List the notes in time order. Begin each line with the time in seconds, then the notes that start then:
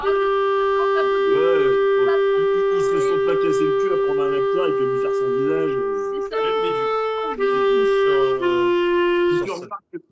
0.02 G4
6.31 A4
7.37 G4
8.40 F4